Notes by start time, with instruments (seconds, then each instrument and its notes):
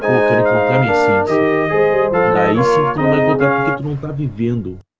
0.00 tuba G#3, trombone D#4, horn C5, trumpet G#5
0.44 trumpet F5
0.86 tuba A#3, trombone D4, horn A#4
1.26 tuba D#3, trombone G4, trumpet D#5
1.69 tuba G#3, trombone G#4, horn C5
1.92 tuba G3
2.11 tuba F3, trombone A4, trumpet F5
2.35 trumpet D#5
2.53 tuba A#3, trombone F4, horn A#4, trumpet C#5
2.95 tuba C4, trombone D#4, horn G#4, trumpet D#5
3.38 trombone C#4, tuba C#4, trumpet F5